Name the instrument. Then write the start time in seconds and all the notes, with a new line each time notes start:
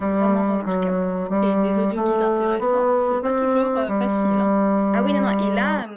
bassoon
0.00 G3
0.65 F#3
1.29 G3
1.95 A3
2.59 B3
3.22 C4
3.87 G3